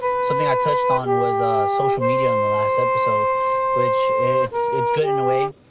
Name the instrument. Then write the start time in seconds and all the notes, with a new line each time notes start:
saxophone
0.00 B4
1.03 G4
1.99 C5
4.50 A#4
4.99 G4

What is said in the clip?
something I touched on was uh, social media in the last episode, which it's it's good in a way,